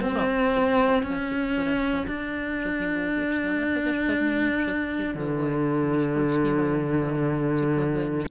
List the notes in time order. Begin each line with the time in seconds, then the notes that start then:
0.00 C4
1.03 C#4
2.06 D4
5.14 D3